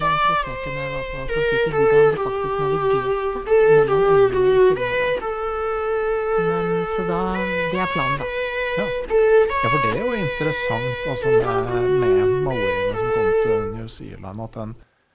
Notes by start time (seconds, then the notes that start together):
0.00 D5
0.43 C5
1.28 A#4
1.71 A4
2.16 G4
3.46 A4
3.87 G4
4.32 F#4
4.75 B4
5.20 A4
7.34 B4
7.75 C#5
8.18 B4
9.09 A4
9.49 C#5
9.95 B4
11.22 A4
11.44 G4
11.68 F#4
12.50 B4
12.93 A4